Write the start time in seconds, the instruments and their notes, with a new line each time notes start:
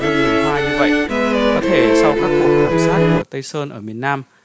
0.00 cello C#4, viola E4, violin A4 E5
0.52 cello D4, viola D4, violin F#5
1.08 cello G#3, viola B3, violin B4 E5
1.33 violin D5
1.61 cello A3, viola E4, violin A4 C5
2.14 cello D3, viola F4, violin B4
2.69 cello E3, viola E4, violin G#4
2.97 viola D4